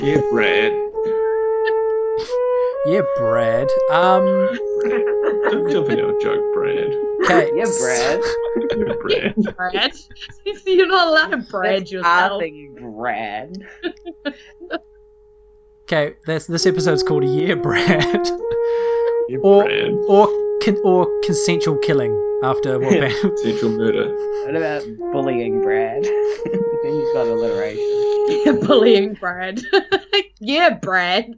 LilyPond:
\new Staff \with { instrumentName = "horn" } { \time 4/4 \tempo 4 = 66 gis'4 a'4. b'8 cis''4 | c''4 gis'2. | ais'2 gis'2~ | gis'1~ |
gis'2~ gis'16 fis'4 f'8.~ | f'16 ais'4 gis'2~ gis'8.~ | gis'2.~ gis'8 f'8 | g'8 gis'8 ais'4. gis'4 g'8 | }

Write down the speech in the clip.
Yeah, Brad. yeah, Brad. Um, Don't jump in our joke, Brad. okay. Yeah, Brad. Yeah, Brad. Brad. You're not allowed to Brad That's yourself. our thing, Brad. Okay, this this episode's called a year, Brad, Yeah, Or- Brad. or con- or consensual killing after what? ban- Central murder. What about bullying Brad? then you've got alliteration. Yeah, bullying Brad. yeah, Brad.